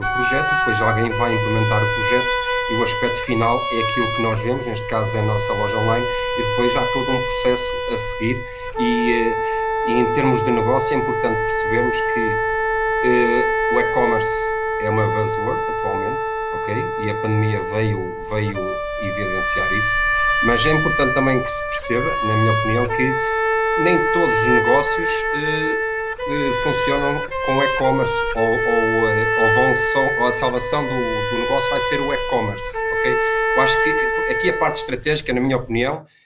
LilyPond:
\new Staff \with { instrumentName = "oboe" } { \time 4/4 \tempo 4 = 55 fis'4 b'2 cis''4 | b'1 | a'1~ | a'1~ |
a'4 d''2. | cis''4 a'2. | b'4 c''8 ais'8 a'2 | b'2 a'2 | }